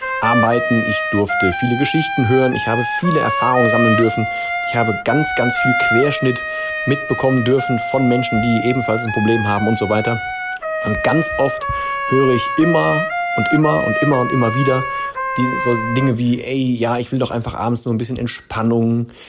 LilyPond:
\new Staff \with { instrumentName = "trumpet" } { \time 4/4 \tempo 4 = 119 c''8 d''8 dis''4. f''8 g''4~ | g''4 gis''4 cis''4 dis''4 | f''2 fis''4 f''4 | dis''2. f''4~ |
f''2 gis''4 fis''4~ | fis''4 dis''2 cis''4~ | cis''4 dis''4 f''4 dis''4 | cis''2 c''2 | }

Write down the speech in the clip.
arbeiten. Ich durfte viele Geschichten hören. Ich habe viele Erfahrungen sammeln dürfen. Ich habe ganz, ganz viel Querschnitt mitbekommen dürfen von Menschen, die ebenfalls ein Problem haben und so weiter. Und ganz oft höre ich immer und immer und immer und immer wieder, die, so Dinge wie, ey, ja, ich will doch einfach abends nur ein bisschen Entspannung,